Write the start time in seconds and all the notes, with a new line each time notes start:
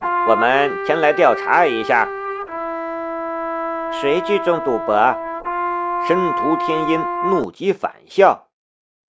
0.02 F4
0.48 G4
2.47 E4
5.44 F4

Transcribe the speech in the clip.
我们前来调查一下。谁聚众赌博？申屠天音怒极反笑。